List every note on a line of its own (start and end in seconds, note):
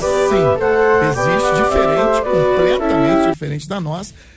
0.00 0.59 B3
0.00 0.55 G4
0.00 0.56 B4
0.00 0.29 D5
0.29 0.57 E5
0.55 1.14 A3
0.55 1.11 A4
0.55 1.15 C5
0.55 1.14 F#5
1.14 1.69 B3
1.14 2.25 G4
1.14 1.96 D5
1.14 1.42 G5
1.42 1.70 F#5
1.69 1.95 C4
1.69 2.22 E5
1.95 2.23 A3
1.95 2.24 C5
2.22 2.78 B3
2.22 2.80 F#4
2.22 2.79 B4
2.22 2.78 D5
2.78 3.33 C#4
2.78 3.34 E4
2.78 3.07 A4
2.78 3.34 E5
3.07 3.34 G4